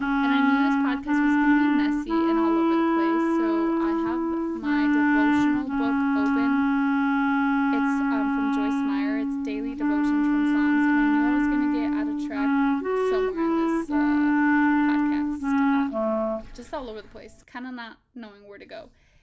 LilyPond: \new Staff \with { instrumentName = "clarinet" } { \time 4/4 \tempo 4 = 117 cis'2 d'2 | e'1~ | e'4 d'2 cis'4~ | cis'1~ |
cis'2. d'4~ | d'1 | cis'4 fis'4 e'4 d'4~ | d'2 cis'4 a4 | }